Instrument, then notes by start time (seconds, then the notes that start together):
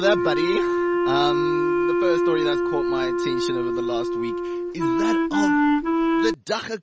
clarinet
0.00 F4
4.77 E4
5.29 D4
5.81 E4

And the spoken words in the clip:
that, buddy. Um, the first story that's caught my attention over the last week is that of the Dagga